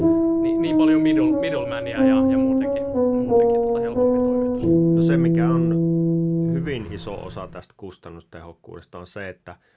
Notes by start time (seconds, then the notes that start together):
0.00 E4
0.65 D#4
1.30 C#4
1.96 C4
2.61 C#4
2.93 B3
3.28 A#3
3.94 B3
4.62 E3